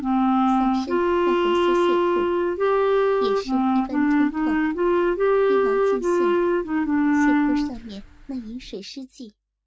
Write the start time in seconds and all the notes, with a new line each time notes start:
0.00 C4
0.87 F4
2.57 G4
3.44 C4
3.90 D4
4.30 D#4
4.74 F4
5.16 G4
6.00 F4
6.64 D#4
6.85 D4